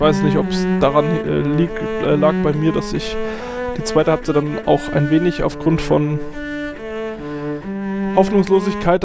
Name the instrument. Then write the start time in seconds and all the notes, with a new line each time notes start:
cello
0.01 G3
0.42 F#3
0.83 A3
1.27 D3
1.67 A3
2.09 F#3
2.52 G#3
2.97 A3
3.38 B3
3.78 A3
4.01 B3
4.25 C#4
4.46 A3
4.64 D4
5.48 D3
6.32 D4
6.77 A3
7.19 D3
7.63 G3
8.45 G#3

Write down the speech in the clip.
weiß nicht, ob es daran äh, lieg, äh, lag bei mir, dass ich die zweite Halbzeit dann auch ein wenig aufgrund von Hoffnungslosigkeit